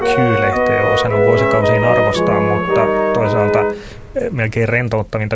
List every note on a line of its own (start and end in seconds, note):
0.00 0.54 A#3
0.00 1.07 F#4
0.00 0.55 C#5
0.00 0.52 F#5
0.52 0.80 B3
0.52 2.68 B4
0.52 1.05 D#5
0.83 1.08 A#3
1.08 1.86 G#3
1.08 1.34 B3
1.08 1.62 E5
1.34 1.60 C#4
1.60 2.14 D#4
1.60 2.14 D#5
1.86 2.13 F#3
2.14 2.66 F3
2.14 2.67 G#3
2.14 3.21 C#5
2.66 3.20 G3
2.66 3.75 D#4
2.66 3.21 A#4
3.22 3.76 G#3
3.22 3.76 G#4
3.22 3.76 B4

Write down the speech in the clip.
Q-lehteä ole osannut vuosikausiin arvostaa, mutta toisaalta eh, melkein rentouttavinta,